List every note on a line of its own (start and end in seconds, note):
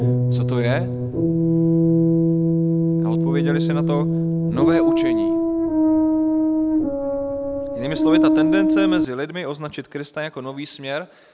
0.00 1.13 B2
1.14 4.53 E3
4.57 5.67 E4
5.67 6.80 D#4
6.82 7.95 C#4
7.95 9.05 D#4